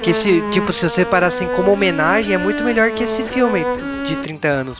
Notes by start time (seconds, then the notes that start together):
0.00 A3
0.24 G#3
0.70 A#3
1.24 B3
1.73 C#4
2.25 D4
2.75 A3
3.30 B3
3.79 C#4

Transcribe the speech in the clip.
Que esse. Tipo, se você parar assim como homenagem, é muito melhor que esse filme de 30 anos.